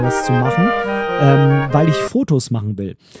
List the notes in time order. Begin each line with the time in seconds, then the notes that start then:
0.00 D#4 G4 A#4 G5
0.22 G#4 C5
0.43 A#3 A#4 D5 F5
0.64 G#3
0.82 G3 D#5 G5
1.07 F3
1.26 D#3
1.48 C#5
1.68 G#3 G#4 C5 D#5
1.89 G4